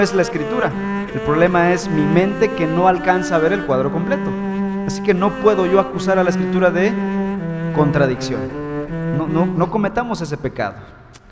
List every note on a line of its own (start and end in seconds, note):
0.00 0.34 A#3
0.34 0.71 A3
0.71 1.08 G3
1.10 1.47 A3
1.47 1.82 A#3
1.82 2.19 G3
2.21 2.95 C4
2.95 3.69 D4
3.69 5.17 G3
5.17 5.91 C4
5.96 6.65 F#3
6.65 7.38 G3
7.38 8.12 E3
8.12 8.49 C3
8.51 8.88 D3
8.88 9.25 E3
9.26 9.63 F#3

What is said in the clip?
es la escritura, el problema es mi mente que no alcanza a ver el cuadro completo. Así que no puedo yo acusar a la escritura de contradicción. No, no, cometamos ese pecado.